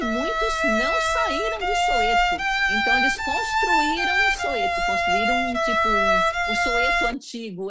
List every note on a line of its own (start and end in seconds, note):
0.00 1.58 E5
1.60 2.38 F5
2.38 3.17 G5
3.17 3.96 A5
3.96 4.36 G5
4.38 5.54 F5
5.54 6.33 E5
6.33 7.12 F5